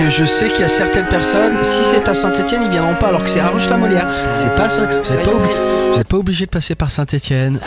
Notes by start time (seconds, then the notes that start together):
0.00 D#4 F#4 A#4 F#5
1.02 C4 D#4 G#4
1.50 G#3 C4
2.02 C#4 F5
2.53 A#3 A#4
3.01 F#3 D#5
3.55 F5
3.80 F#5
4.02 C#3 G#4 F5
5.02 G#3 C4 D#5
5.54 F#4